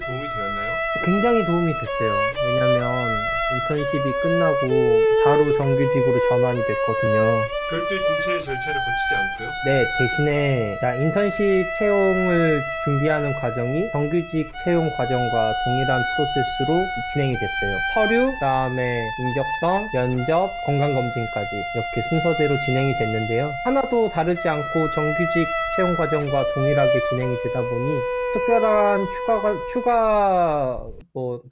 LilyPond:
\new Staff \with { instrumentName = "violin" } { \time 4/4 \tempo 4 = 64 e''2 cis''8 d''8 e''4 | cis''4 a'4 b'4 cis''4 | d''4 g''4 fis''4 e''4~ | e''2.~ e''8 fis''8~ |
fis''2~ fis''8 g''4 a''8~ | a''4. f''2~ f''8~ | f''2 e''2 | d''4 b'2. | }